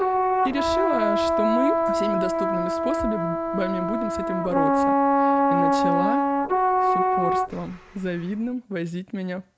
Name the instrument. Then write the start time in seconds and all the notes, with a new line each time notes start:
trombone
0.00 F#4
0.50 E4
4.49 C#4
6.49 F#4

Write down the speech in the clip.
И решила, что мы всеми доступными способами будем с этим бороться. И начала с упорством завидным возить меня